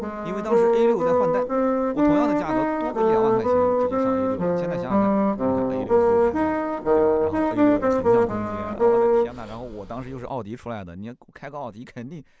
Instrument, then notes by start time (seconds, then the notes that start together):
bassoon
0.00 G#3
0.48 A#3
0.97 B3
1.48 C4
1.94 D4
2.47 D#4
2.93 A3
3.41 B3
3.89 C4
4.38 F3
4.88 G3
5.36 C3
5.88 A#3
6.32 D#4
6.84 D#3
7.31 D#4
7.55 D4
7.81 C4
8.03 A#3
8.28 G#3
8.78 A#3